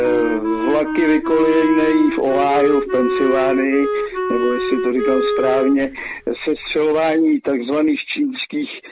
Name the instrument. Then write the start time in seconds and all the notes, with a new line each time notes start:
clarinet
0.00 D#4
0.40 E4
0.80 D#4
1.21 E4
2.25 F#4
2.45 G#4
2.85 F#4
3.67 G#4
4.11 F#4
4.94 G#4